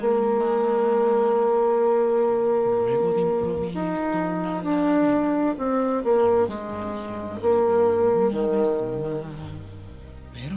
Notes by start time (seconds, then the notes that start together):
0.00 A#3
3.74 D#4
4.63 D4
5.58 C4
6.03 A#3
6.47 G#3
7.41 A#3
8.31 D#3